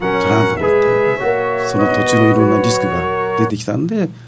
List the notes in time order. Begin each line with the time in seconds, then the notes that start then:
0.00 F#3 C#4 A#4 F#5
0.56 G#3 G#4 B4 E5
1.16 A#3 F#4 C#5
1.74 B3 D#5
2.05 B4
2.36 F#3 C#5
2.94 A#4